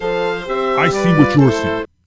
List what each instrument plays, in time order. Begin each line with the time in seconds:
0.00 bassoon F3, horn A4, violin C5, oboe F5
0.46 bassoon C4, horn G4, oboe E5
0.91 bassoon G3, violin B4, oboe D5
1.15 horn F4
1.36 bassoon A3, horn E4, violin A4, oboe C5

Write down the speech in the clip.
I see what you're seeing